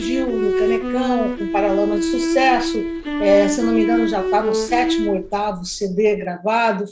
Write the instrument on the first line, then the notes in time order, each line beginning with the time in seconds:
viola
0.00 E4
0.29 F#4
0.81 B3
1.37 E4
3.04 D4
3.59 E4
4.16 F#4
4.40 A3
4.68 E4